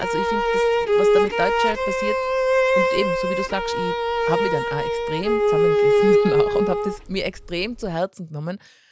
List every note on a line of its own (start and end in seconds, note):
0.00 0.86 A#4
0.86 1.30 G#4
1.30 1.74 A#4
1.75 3.49 C5
3.49 5.23 A#4
5.23 6.96 G#4